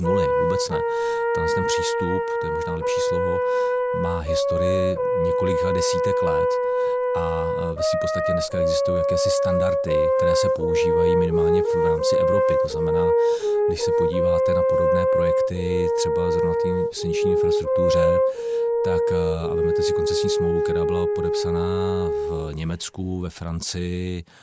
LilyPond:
\new Staff \with { instrumentName = "horn" } { \time 4/4 \tempo 4 = 85 b'4 ais'2. | b'2 cis''4 b'4~ | b'2. dis''4 | cis''2 c''4 ais'4 |
gis'8 ais'8 c''4 ais'4 gis'8 ais'8 | c''2 ais'2 | gis'4 c''4 ais'4. gis'8~ | gis'1 | }